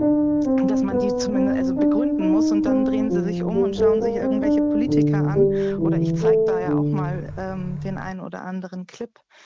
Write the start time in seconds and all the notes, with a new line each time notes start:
0.00 D4
0.44 C4
0.91 B3
1.32 C4
1.76 D4
2.19 D#4
2.65 C4
3.09 F3
3.53 G3
3.77 A3
4.00 A#3
4.21 C4
4.42 D4
4.87 D3
5.34 G3
5.78 E3
6.21 A3
6.65 D3